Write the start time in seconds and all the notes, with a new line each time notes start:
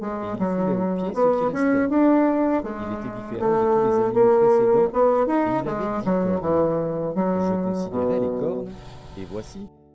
0.00 G#3
0.38 F#3
1.14 B3
1.52 C#4
1.89 D4
2.63 G#3
3.39 A3
4.13 A#3
4.92 B3
5.26 D#4
5.65 G#3
6.05 F#3
6.40 E3
7.15 F#3
7.90 B2